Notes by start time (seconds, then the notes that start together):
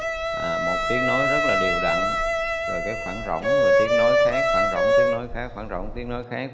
0.00 E5
3.43 C#5
3.88 D5
4.32 E5
4.75 C#5